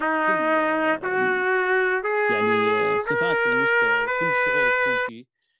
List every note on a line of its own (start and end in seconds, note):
0.00 1.00 D#4
1.03 2.03 F#4
2.03 3.05 G#4
3.06 4.06 A#4
4.06 5.08 B4